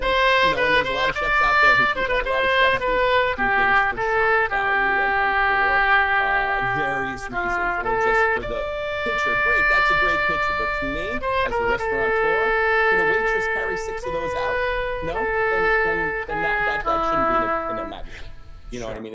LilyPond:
\new Staff \with { instrumentName = "oboe" } { \time 4/4 \tempo 4 = 107 c''4 b'8 c''8 d''4. c''16 b'16 | c''4 b'4 g'4 a'4 | g'1~ | g'4 f'4 a'4 d''4~ |
d''1 | c''8 ais'8 a'2.~ | a'4 b'2 a'4~ | a'4 gis'4 e'2 | }